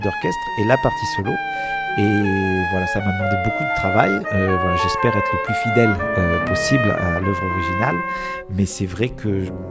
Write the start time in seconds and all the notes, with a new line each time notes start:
0.00 G#5
0.22 A#5
1.24 G5
2.23 G#5
2.99 F#5
3.22 F5
4.23 D#5
4.48 C#5
4.97 C5
5.45 F5
5.98 D5
6.46 D#5
6.96 D5
7.22 C5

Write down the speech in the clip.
d'orchestre et la partie solo. Et voilà, ça m'a demandé beaucoup de travail. Euh, voilà, j'espère être le plus fidèle euh, possible à l'œuvre originale, mais c'est vrai que